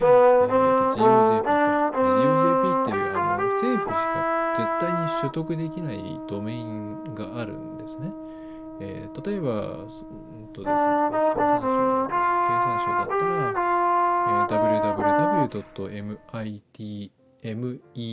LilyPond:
\new Staff \with { instrumentName = "trombone" } { \time 4/4 \tempo 4 = 124 b4 c'4 a4 d'4 | c'2 g'8 f'8 g'4 | e'2. dis'4~ | dis'1~ |
dis'1~ | dis'2 d'4 dis'8 d'8 | c'4 f'2 g'4 | f'2 dis'4 d'4 | }